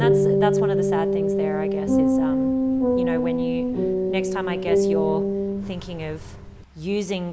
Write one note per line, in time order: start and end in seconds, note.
0.00 1.87 G3
1.87 2.80 C4
2.80 3.74 B3
3.75 4.66 F#3
4.66 5.60 G3